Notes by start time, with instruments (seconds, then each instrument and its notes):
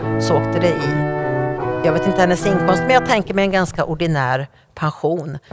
0.00 double bass A2, horn C#4, flute E4, oboe A4
0.79 double bass D3, horn D4, flute F#4
1.19 double bass C3
1.60 double bass B2, horn D#4, oboe B4
2.36 double bass E3, horn B3, flute E4, oboe G4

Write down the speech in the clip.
så åkte det i, jag vet inte hennes inkomst, men jag tänker mig en ganska ordinär pension.